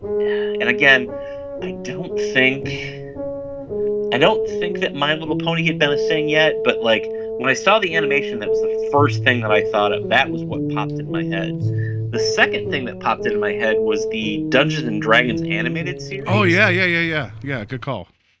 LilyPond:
\new Staff \with { instrumentName = "tuba" } { \time 4/4 \tempo 4 = 114 gis2 cis'4 fis4 | gis4 cis4 cis'4 gis4 | a8 gis8 fis4 e4 a4~ | a2. gis4 |
a4 a,4 a8 gis8 fis8 e8 | d4 e4 a,4 a8 gis8 | fis4 gis4 a4 dis4~ | dis4 e4 cis4 a,4 | }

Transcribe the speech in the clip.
and again, I don't think I don't think that My Little Pony had been a thing yet, but like when I saw the animation, that was the first thing that I thought of. That was what popped in my head. The second thing that popped into my head was the Dungeons and Dragons animated series. Oh yeah, yeah, yeah, yeah, yeah. Good call.